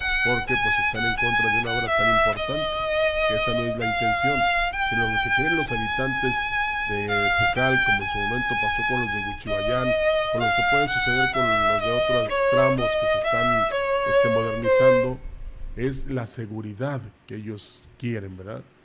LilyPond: \new Staff \with { instrumentName = "violin" } { \time 4/4 \tempo 4 = 127 fis''4 gis''4 fis''8 gis''4 fis''8 | e''4 dis''2. | f''2 g''2 | gis''2. f''4 |
g''4 gis''2. | dis''2 f''4 fis''4 | e''4 dis''4 cis''4 dis''4 | e''4 cis''2 c''4 | }